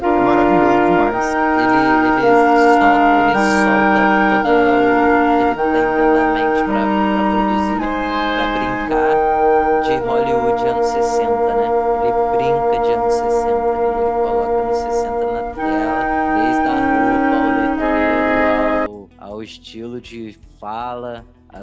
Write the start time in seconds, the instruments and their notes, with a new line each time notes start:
0.00 bassoon D4, clarinet F4, oboe A#4, flute F5
1.10 bassoon D#4, clarinet D#4, flute G5
2.20 bassoon A#3, clarinet D4, flute F5
2.81 bassoon G#3
3.32 bassoon G3, clarinet D#4, flute G5
4.43 bassoon A#3, clarinet D4, flute F5
5.54 bassoon D#3, clarinet D#4, flute G5
6.66 bassoon G3, flute A#5
7.78 bassoon G#3, oboe C5, flute G#5
8.87 bassoon D#3, oboe A#4, flute G5
10.00 bassoon A#3, clarinet D4, flute F5
15.56 clarinet D#4, bassoon D#4, flute G5
16.66 bassoon C#4
17.77 bassoon C4, oboe G#4, flute D#5